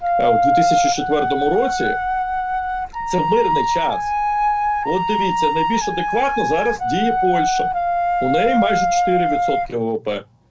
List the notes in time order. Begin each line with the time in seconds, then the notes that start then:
0.00 F5
0.94 F#5
2.93 A#5
3.88 G#5
4.84 A#5
5.80 G#5
6.78 F#5
7.73 F5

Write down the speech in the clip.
е, у 2004 році. Це в мирний час. От дивіться, найбільш адекватно зараз діє Польща. У неї майже 4% ВВП.